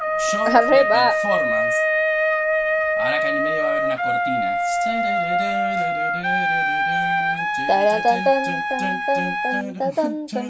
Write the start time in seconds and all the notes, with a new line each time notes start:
0.00 D#5
3.97 F5
6.23 G5
7.35 G#5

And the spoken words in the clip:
Show de performance. Ahora acá en el medio va a haber una cortina.